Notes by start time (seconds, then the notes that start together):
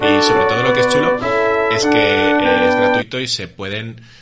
0.00 D4 F#4 A4 D5
0.33 C#4
0.59 B3 B4
1.20 C#4 E4 A4 E5
1.81 D4 F#5
2.42 B3 B4 G5